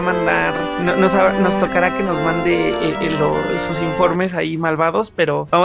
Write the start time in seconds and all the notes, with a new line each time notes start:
0.00 A3 E4 A4 C5
0.41 B3 D4 G4 D5
0.84 C4 E5
1.23 G3 B3 D5
1.64 C4 E5
2.08 A3 F4 F5
2.47 A#3 D5
2.70 A3
2.90 G3 A#4 E5
3.13 C4
3.32 F3 D4 F5
3.71 C4 A4